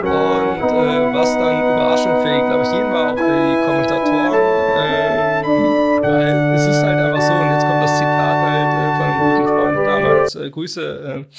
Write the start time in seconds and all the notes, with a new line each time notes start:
0.00 F#3 C#4 A#4 F#5
0.56 B3 D#4 B4
0.86 E4
1.14 D#4
3.15 E4 G#5
4.02 D4
4.30 A3 C#5 A5
4.87 C#4 A4 E5
5.42 D4 D5 B5
6.02 D3 F#5
7.14 F#4 A5
9.16 D4 A4
9.44 D5
9.73 G3 G4 B4
10.02 A3 C5